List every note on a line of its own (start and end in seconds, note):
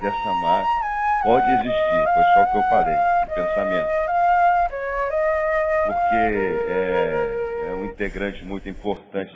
0.00 0.81 A#5
0.81 1.22 G#5
1.22 1.62 F#5
1.65 2.05 D#5
2.05 2.45 F5
2.45 2.84 F#5
2.84 3.25 F5
3.27 4.07 D#5
4.07 4.68 F5
4.70 5.10 C#5
5.10 5.89 D#5
5.89 6.29 F5
6.34 7.97 A#4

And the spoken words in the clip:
dessa má pode existir? Foi só o que eu falei, no pensamento. Porque é, é um integrante muito importante